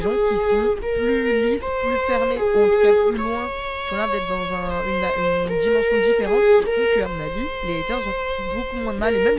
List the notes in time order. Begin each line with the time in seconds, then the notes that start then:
0.00 G#4
0.82 A#4
1.61 C5
2.36 G#4
3.17 C#5
4.70 C5
5.49 A#4
6.25 G#4
6.66 A#4
7.04 C5
9.02 A#4